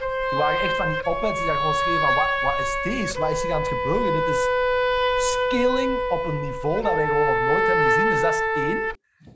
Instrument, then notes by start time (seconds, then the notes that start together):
oboe
0.00 C5
1.03 C#5
3.15 B4
6.82 A4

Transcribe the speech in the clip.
er waren echt van die op-eds die gewoon schreven van wat, wat is deze? Wat is hier aan het gebeuren? Dit is scaling op een niveau dat wij gewoon nog nooit hebben gezien. Dus dat is één.